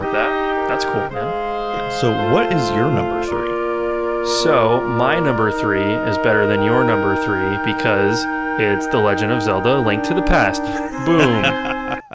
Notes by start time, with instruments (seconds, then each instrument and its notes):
0.00 bassoon D#4, clarinet G4, oboe D#5, flute G5
0.56 oboe A#4
1.09 bassoon G#3, clarinet G#4, oboe C5, flute F5
2.16 bassoon A3, clarinet F4
3.26 bassoon A#3, oboe A#4, flute D5
4.36 bassoon A#2
5.45 bassoon D#3, clarinet D#4, flute D#5
6.55 flute G5
8.75 bassoon D#4
9.82 bassoon D4
10.90 bassoon C4, oboe C5, flute G#5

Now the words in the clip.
with that. That's cool, man. so what is your number three So my number three is better than your number three because it's The Legend of Zelda: Link to the Past. Boom.